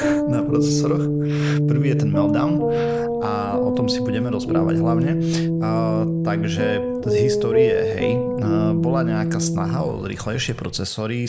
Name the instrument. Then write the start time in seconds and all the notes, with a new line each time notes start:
tuba
0.00 D4
0.48 D3
2.13 D4
2.59 A#3
3.51 B3
4.47 E3
6.56 B3
7.04 G#3
7.50 A3
7.99 B3
8.43 E3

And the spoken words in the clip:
na procesoroch. Prvý je ten meltdown a o tom si budeme rozprávať hlavne. A, takže z histórie, hej, a, bola nejaká snaha o rýchlejšie procesory,